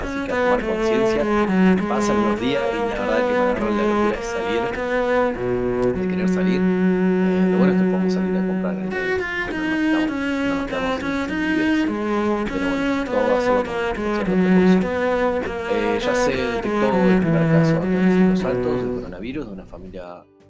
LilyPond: \new Staff \with { instrumentName = "cello" } { \time 4/4 \tempo 4 = 101 cis'8 b8 a4 gis8 fis8 gis4 | ais4 b4 gis4 ais4 | b4 b,4 fis2~ | fis2. fis'8 f'8 |
dis'4 cis'4 c'8 cis'8 dis'4 | gis4 cis'4 b4 ais8 gis8 | fis4 b4 ais4 b8 ais8 | gis8 fis8 e4 fis4 b,4 | }